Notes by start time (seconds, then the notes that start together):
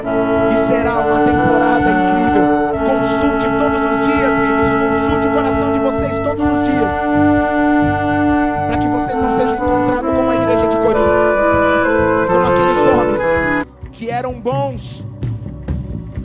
0.00 A2 C#4 A4 E5
0.92 D3 D4 F#5
1.34 E3
1.84 F#3
2.30 D3
2.71 A3 C#4 E5
6.35 D4 F#5
9.09 A3 C4
9.56 B3 D4
9.98 C4 E4 E5
10.44 A3
10.92 F4 B4 D5
11.34 G#3 E4
11.83 A3 C5
12.26 F3 F4 A4
12.73 D3 B4
13.18 E3 E4 G#4
13.43 D4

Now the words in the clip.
E será uma temporada incrível. Consulte todos os dias, líderes. Consulte o coração de vocês todos os dias. Para que vocês não sejam encontrados como a igreja de Corinto. Como aqueles homens que eram bons